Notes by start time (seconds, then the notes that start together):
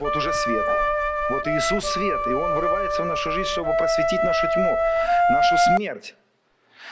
0.03 D5
1.44 E5
1.82 D5
3.62 E5
5.06 F5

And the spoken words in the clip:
вот уже свет. Вот Иисус свет, и Он врывается в нашу жизнь, чтобы просветить нашу тьму, нашу смерть.